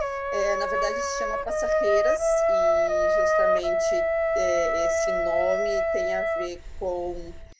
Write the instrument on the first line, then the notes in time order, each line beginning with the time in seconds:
flute
0.00 C#5
1.45 D#5
2.18 E5
2.88 D#5
3.61 E5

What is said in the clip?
É, na verdade, se chama Passarreiras e justamente é, esse nome tem a ver com